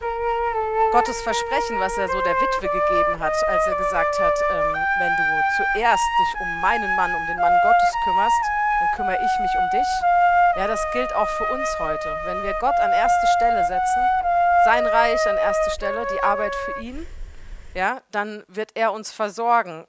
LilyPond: \new Staff \with { instrumentName = "flute" } { \time 4/4 \tempo 4 = 114 ais'4 a'4 ais'2 | c''4 d''4 dis''4 d''4~ | d''4 g''2 ais''4 | gis''2 f''4 ais''4 |
gis''4 fis''2 f''4 | dis''1 | f''2 fis''4 f''4 | dis''2 cis''2 | }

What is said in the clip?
Gottes Versprechen, was er so der Witwe gegeben hat, als er gesagt hat, ähm, wenn du zuerst dich um meinen Mann, um den Mann Gottes kümmerst, dann kümmere ich mich um dich. Ja, das gilt auch für uns heute. Wenn wir Gott an erste Stelle setzen, sein Reich an erste Stelle, die Arbeit für ihn, ja, dann wird er uns versorgen.